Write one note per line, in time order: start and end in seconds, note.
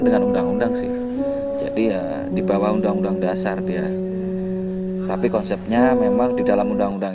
0.00 1.15 B3
1.15 2.30 C#4
2.30 5.75 F#3
5.75 6.90 B3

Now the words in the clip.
dengan undang-undang sih. Jadi ya di bawah undang-undang dasar dia tapi konsepnya memang di dalam undang-undang